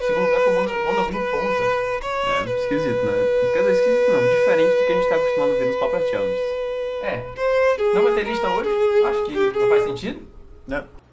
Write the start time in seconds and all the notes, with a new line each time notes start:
0.00 B4
0.66 A#4
1.12 B4
2.01 C#5
2.46 B4
7.36 C5
7.78 G#4
8.24 A#4
8.63 G#4
9.33 G4
9.54 G#4